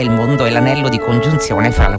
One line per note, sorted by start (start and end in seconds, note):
0.00 0.50 C#4
0.00 0.51 E4
0.00 1.96 A4
0.00 0.52 E5
0.50 0.99 D4
0.50 0.97 F#5
0.97 1.49 A3
0.97 1.48 C#4
0.97 1.47 E5
1.48 1.72 D4
1.48 1.73 D4
1.48 1.96 F#5
1.73 1.96 C#4
1.73 1.96 E4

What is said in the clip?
il mondo è l'anello di congiunzione fra la